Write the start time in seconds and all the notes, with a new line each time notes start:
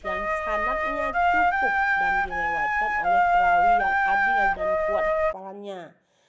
0.03 D#5
1.13 F5
1.51 G5
2.29 G#5
3.03 F5
3.78 G5
4.56 D#5